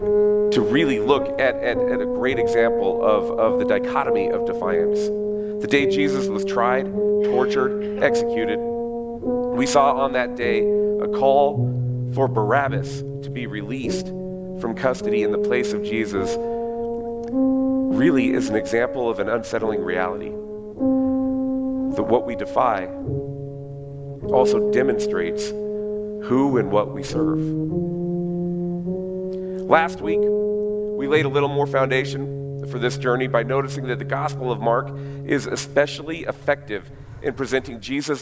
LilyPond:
\new Staff \with { instrumentName = "tuba" } { \time 4/4 \tempo 4 = 52 gis4 cis'8 b8 ais4 b8 ais8 | gis4 g4 gis4 ais4 | b4 gis4 b,4 cis4 | fis4 gis4 ais4 c'4 |
cis'4 gis4 c'4 cis'4 | cis4 gis2 cis8 dis8 | f4 fis4 gis4 cis4~ | cis1 | }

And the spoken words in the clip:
to really look at, at, at a great example of, of the dichotomy of defiance. The day Jesus was tried, tortured, executed, we saw on that day a call for Barabbas to be released from custody in the place of Jesus really is an example of an unsettling reality. That what we defy also demonstrates who and what we serve. Last week, we laid a little more foundation for this journey by noticing that the Gospel of Mark is especially effective in presenting Jesus